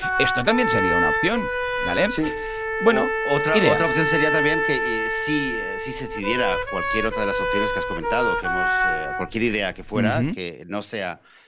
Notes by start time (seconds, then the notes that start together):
0.00 F#4
0.45 A4
1.32 B4
2.22 A4
6.22 B4
6.65 C#5
7.11 B4
8.02 A#4
8.42 F#4